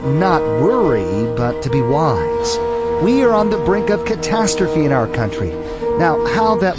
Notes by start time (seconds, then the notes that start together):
0.00 D#3
1.67 A#3
4.16 D#3
5.79 A#3